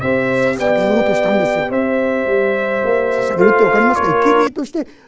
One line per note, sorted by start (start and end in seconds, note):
0.00 0.58 C4
0.00 3.38 G4
0.00 0.57 C5
0.00 0.56 E5
0.58 1.70 B3
0.58 1.69 D5
0.58 1.71 G5
1.69 2.26 C4
1.69 3.93 C5
1.69 3.40 E5
2.26 2.82 G3
2.83 3.36 A#3
3.36 3.93 A3
3.36 4.47 F4
3.36 3.95 F5
3.95 4.47 A#3
3.95 4.47 A#4
3.95 4.47 C#5